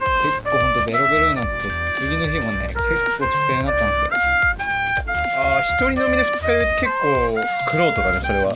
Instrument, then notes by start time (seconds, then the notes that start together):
trumpet
0.00 C5
0.45 D5
0.92 E5
1.35 D5
2.74 A#4
3.20 C5
3.66 D5
4.10 F5
4.58 G5
5.07 F5
5.95 D5
6.41 D#5
6.85 C5
7.35 F5
8.23 G5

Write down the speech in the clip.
結構ほんとベロベロになって次の日もね結構二日酔いになったんですよ。ああ一人飲みで二日酔いって結構苦労とだねそれは。